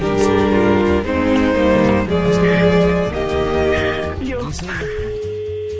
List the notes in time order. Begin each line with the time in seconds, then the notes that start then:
0.00 G3 D4 G4 A#4
0.51 F4
1.03 G#3 C4 D#4 C5
1.54 G3 A#3
2.05 F3 G#3 G#4 D5
3.08 D#3 A#3 G4 D#5